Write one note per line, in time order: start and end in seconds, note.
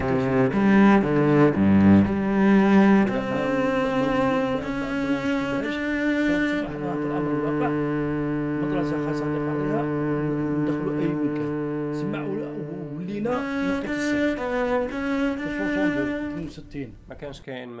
0.00 0.51 C3
0.52 1.02 G3
1.02 1.53 D3
1.55 2.05 G2
2.05 3.07 G3
3.08 4.62 C4
4.62 5.63 C#4
5.63 6.66 D4
6.67 13.31 D3
13.31 13.83 C#4
13.86 14.37 D4
14.37 14.88 B3
14.91 15.37 C#4
15.37 16.40 D4